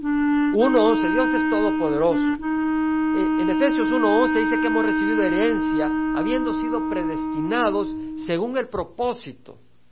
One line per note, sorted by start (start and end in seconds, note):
0.00 0.57 D4
0.57 2.06 D#4
2.07 2.36 D4
2.38 8.28 D#4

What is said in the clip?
1.11, Dios es todopoderoso. Eh, en Efesios 1.11 dice que hemos recibido herencia habiendo sido predestinados según el propósito